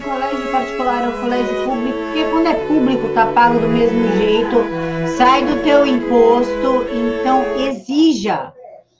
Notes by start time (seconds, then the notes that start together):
0.00 C#4 G#4 C#5 E5
0.88 G#3 B4
1.28 F#4 D#5
1.69 A3 E4 A4 C#5
2.56 D3 F#4 B4
3.41 E3 E4 G#4
3.84 F#3 A4
4.29 G#3 B4
4.71 E3
5.14 A3 C#5
5.60 A4
5.99 G#3 G#4 B4
6.42 B4
6.86 A3 A4 C#5
7.29 G#4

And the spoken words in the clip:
colégio particular ou colégio público, porque quando é público tá pago do mesmo jeito, sai do teu imposto, então exija